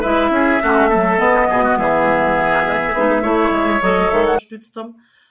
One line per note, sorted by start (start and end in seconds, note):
0.00 0.30 G#3
0.00 0.61 E4
0.00 0.29 B4
0.00 1.19 E5
0.30 0.59 C#4
0.30 0.62 G#4
0.61 1.18 A3
0.61 0.90 C#4
0.61 0.89 F#4
0.89 1.17 F#3
0.89 1.47 A4
1.17 2.92 B3
1.17 1.47 B3
1.17 1.77 D#5
1.49 1.77 B2
1.49 1.63 G#4
1.63 1.78 F#4
1.77 2.92 E3
1.77 3.22 G#4
1.77 3.82 E5
2.92 3.21 B3
2.92 3.22 D#4
3.22 3.50 A3
3.22 3.80 E4
3.22 4.38 C#5
3.50 3.79 G#3
3.81 4.11 F#3
3.81 4.39 A4
3.81 4.10 D#5
4.10 4.39 D#3
4.10 4.24 E5
4.26 4.39 F#5